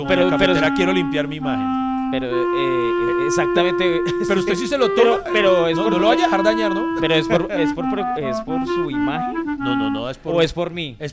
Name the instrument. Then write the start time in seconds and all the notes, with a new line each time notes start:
clarinet
0.00 C#4
1.37 C4
2.28 F4
4.77 G4
5.25 F4
5.68 E4
7.52 D4
7.76 C4
7.95 B3
8.20 A3
8.46 C4
8.65 F4
8.88 D4
9.11 B3
9.32 E4
9.44 D4
9.56 C#4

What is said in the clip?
la pero- cafetera quiero limpiar mi imagen. Pero eh, eh, exactamente. Pero usted sí se lo toma. pero es no, por- no lo vaya a dejar dañar, ¿no? Pero es por, es por, es por su imagen No, no, no, es por... o es por mí. Es